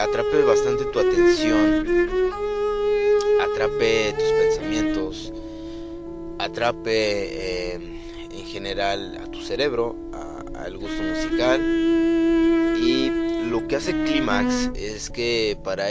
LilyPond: \new Staff \with { instrumentName = "viola" } { \time 4/4 \tempo 4 = 130 gis'2 fis'8 f'8 dis'4 | f'8 fis'8 gis'2.~ | gis'4 a'4 dis'4 e'4~ | e'1~ |
e'1~ | e'2.~ e'8 dis'8~ | dis'8 e'2.~ e'8~ | e'2 dis'4 b4 | }